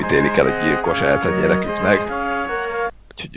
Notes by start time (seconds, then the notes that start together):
0.00 G#3 D#4 C5 G#5
0.42 C4 G#4 D#5 F#5
0.83 C#4 C#5 F5
1.22 F#3 A#4 D#5
1.66 G#3 G#4 C5
2.08 C#4 C#5 F5
2.47 A#3 A#4 F#5
2.71 F5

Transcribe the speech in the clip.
ítélik el a gyilkosát a gyereküknek hogy